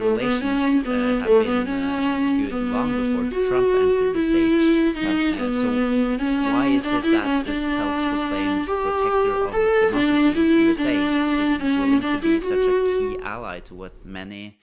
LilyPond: \new Staff \with { instrumentName = "viola" } { \time 4/4 \tempo 4 = 145 a8 b8 cis'4 b4 a8 b8 | cis'2 b2 | fis'2 e'2 | dis'4 b2 cis'4~ |
cis'8 d'8 e'8 cis'8 d'2~ | d'4 g'2 a'4 | d'4 e'4 d'2 | cis'4 d'8 e'8 fis'2 | }